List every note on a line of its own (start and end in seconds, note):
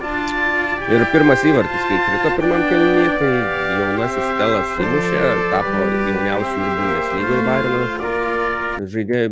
0.00 0.80 D4
0.00 0.77 F4
0.00 1.20 D5
0.00 0.80 A5
0.77 1.60 E4
0.77 1.57 G4
0.77 1.60 G5
1.22 2.40 C5
1.57 2.37 F4
1.57 2.40 F4
1.57 2.39 A5
2.39 4.00 B3
2.39 3.18 D4
2.39 3.97 D5
2.39 3.19 G5
3.18 4.78 G4
3.18 4.00 F5
3.97 4.78 C4
3.97 5.57 C5
3.97 4.80 E5
4.78 5.58 F3
4.78 5.59 A4
4.78 6.41 D5
5.59 6.38 G3
5.59 7.19 G4
5.59 6.39 B4
6.38 6.78 C4
6.38 7.99 C5
6.38 7.20 E5
6.80 7.18 A#3
7.18 7.98 A3
7.18 8.79 F4
7.18 7.98 F5
7.98 8.79 A#3
7.98 8.79 A#4
7.98 8.78 D5